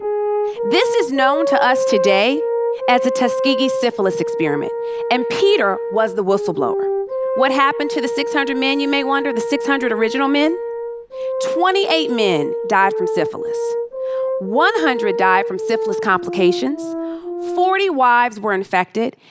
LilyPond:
\new Staff \with { instrumentName = "horn" } { \time 4/4 \tempo 4 = 108 gis'4 ais'4 cis''4 c''4 | ais'4 c''2 ais'4~ | ais'2.~ ais'16 gis'8 g'16~ | g'8. c''4 ais'2~ ais'16~ |
ais'1 | c''4 ais'2 a'4 | ais'4 c''4 ais'2 | a'4 f'4 e'4 f'4 | }